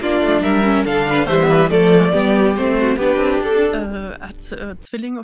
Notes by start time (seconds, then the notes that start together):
0.00 A#3 D4 F4 D5
0.20 A3
0.42 G3 A#4 E5
0.63 C#4
0.84 D3 D4 A4 F5
1.09 B4
1.25 E3 G3 C5 E5
1.49 B4
1.69 F3 A3 A4 D5
2.12 G3 B3 G4
2.55 A3 C4 C5
2.79 F#4
2.96 B3 D4 G4 B4
3.16 C4
3.41 D4 A4